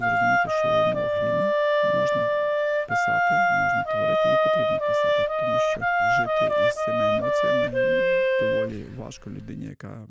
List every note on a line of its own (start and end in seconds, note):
0.00 0.46 F5
0.46 0.93 D#5
0.93 2.87 D5
2.88 3.85 F5
3.85 4.79 D#5
4.79 5.27 D5
5.27 5.76 D#5
5.80 6.25 F5
6.25 6.48 D#5
6.48 6.72 D5
6.75 7.20 D#5
7.20 7.69 D5
7.72 8.69 C5